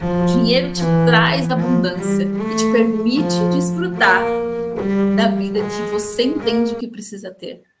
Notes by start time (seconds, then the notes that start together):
0.00 F3
0.80 E3
1.60 F3
1.99 G3
2.39 A3
3.17 F3
3.97 A#3
4.79 G3
5.61 G#3
6.41 A#3